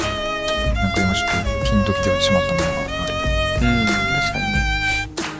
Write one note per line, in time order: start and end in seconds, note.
0.00 0.72 D#5
0.75 1.44 F5
1.44 2.87 C#5
2.87 3.59 D#5
3.61 4.33 F5
4.33 5.05 G5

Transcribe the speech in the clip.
なんか今ちょっとピンときてしまったものがある。うん確かにね。